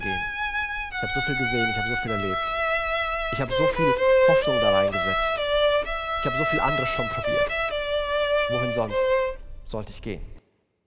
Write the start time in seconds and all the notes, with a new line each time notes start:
0.00 G#5
0.91 F#5
2.06 E5
3.49 C5
3.75 B4
3.97 C5
4.41 D5
4.92 E5
5.37 D5
5.85 E5
7.24 D5
7.49 E5
7.70 D5
8.89 C5